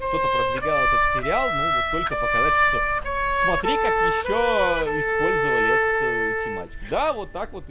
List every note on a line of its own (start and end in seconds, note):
0.00 0.61 C5
0.61 1.21 D5
1.22 2.10 E5
2.10 3.01 D5
3.04 3.63 C#5
3.63 4.24 A4
4.24 4.85 B4
4.85 6.67 A4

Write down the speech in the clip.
кто-то продвигал этот сериал, ну вот только показать, что смотри, как еще использовали эту тематику. Да, вот так вот